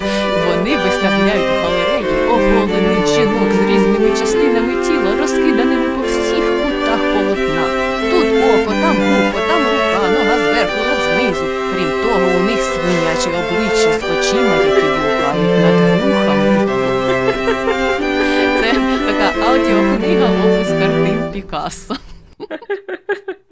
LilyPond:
<<
  \new Staff \with { instrumentName = "violin" } { \time 4/4 \tempo 4 = 90 d''4 g''4 dis''8 d''8 c''4 | d''4 ais'4 a'4 g'4~ | g'4 d''2 e''4~ | e''8 f''8 g''8 f''8 e''4 f''4 |
g''4 e''2. | f''4 g''8 f''8 e''4 d''4~ | d''4 e''4. f''8 g''4 | e''2 d''2 | }
  \new Staff \with { instrumentName = "violin" } { \time 4/4 b'4 d''4 c''4 fis'8 g'8 | a'4. g'4 f'4. | e'4 f'4 g'2 | a'4 b'4 cis''4 d''4~ |
d''4 c''2.~ | c''4 d''4. c''4. | b'4 c''4 g'2~ | g'4 c''4 a'4 g'4 | }
  \new Staff \with { instrumentName = "viola" } { \time 4/4 g'2. dis'4 | d'2 c'2~ | c'4 a4 d'4 c'4~ | c'4 d'4 a'2 |
g'1 | a'4 g'4. a'16 ais'16 a'4 | g'2 c'4 d'4 | c'8 d'8 e'4 a4 b4 | }
  \new Staff \with { instrumentName = "cello" } { \time 4/4 g8 a8 b8 g8 c'8 ais8 a8 g8 | fis8 d8 g4 a8 ais8 c'4~ | c'2 b4 c'4 | a4 g4 a4 d'4 |
b4 c'2 b4 | a4 b4 c'4 f4 | g4 c4 c'4 b4 | c'8 b8 a8 g8 fis4 e4 | }
>>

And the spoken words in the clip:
Вони виставляють в галереї оголених жінок з різними частинами тіла, розкиданими по всіх кутах полотна. Тут око, там вухо, там рука, нога зверху, рот знизу. Крім того, у них свинячі обличчя з очима, які блукають над вухами. Це така аудіокнига опис картин Пікассо.